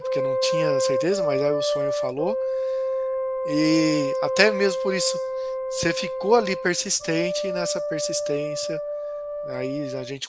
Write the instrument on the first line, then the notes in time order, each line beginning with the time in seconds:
horn
0.00 C5
1.08 D5
2.17 C5
6.99 D5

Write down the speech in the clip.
Porque não tinha certeza, mas aí o sonho falou. E até mesmo por isso você ficou ali persistente e nessa persistência aí a gente